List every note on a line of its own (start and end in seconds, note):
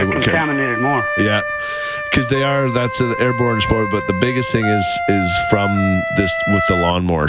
0.00 2.31 D5
2.33 4.61 C5
4.61 5.75 F5
5.75 6.90 E5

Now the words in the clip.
they would contaminated more. yeah, because they are. That's an airborne sport. But the biggest thing is is from this with the lawnmower.